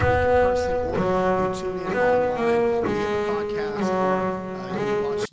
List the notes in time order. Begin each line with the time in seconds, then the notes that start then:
0.00 B3
0.96 F#3
1.92 B3
2.36 A#3
2.86 G#3
3.80 F#3
4.76 G#3